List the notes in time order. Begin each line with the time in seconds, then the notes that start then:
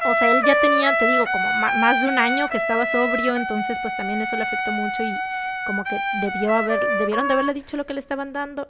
0.00 E5
0.42 D5
0.82 E5
1.25 F#5
1.66 G5
2.07 F#5
2.50 E5
3.35 F#5
5.85 G5
6.27 F#5
6.48 E5
6.68 D5
7.12 C#5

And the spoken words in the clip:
o sea, él ya tenía, te digo, como más de un año que estaba sobrio, entonces pues también eso le afectó mucho y como que debió haber, debieron de haberle dicho lo que le estaban dando,